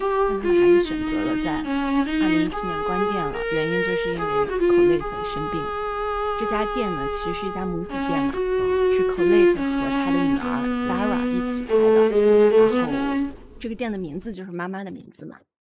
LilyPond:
\new Staff \with { instrumentName = "viola" } { \time 4/4 \tempo 4 = 144 g'4 f'4 dis'2 | cis'4 dis'4 gis'2 | ais'2 gis'8. fis'16 f'4 | gis'1~ |
gis'2. cis'4 | fis'2 f'4 cis'4~ | cis'4 b2. | a4 gis4 a8 b8 cis'4 | }